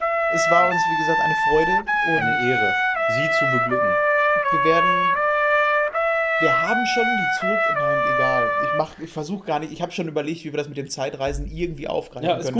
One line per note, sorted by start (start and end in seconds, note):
0.00 0.70 E5
0.70 1.81 A5
1.86 2.21 G#5
2.21 2.95 F#5
2.95 3.69 E5
3.69 4.43 D5
4.43 5.15 C#5
5.15 5.89 D5
5.93 6.66 E5
6.66 7.40 F#5
7.40 7.75 E5
7.75 8.86 D5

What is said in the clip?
es war uns, wie gesagt, eine Freude. Und Eine Ehre, Sie zu beglücken. wir werden. Wir haben schon die zurück. Nein, egal. Ich mach, ich versuche gar nicht. Ich habe schon überlegt, wie wir das mit den Zeitreisen irgendwie aufgreifen Ja, ist können.